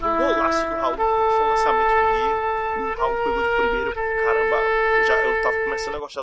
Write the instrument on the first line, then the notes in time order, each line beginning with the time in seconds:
oboe
0.00 E4
0.97 A4
2.97 A#4
3.95 A4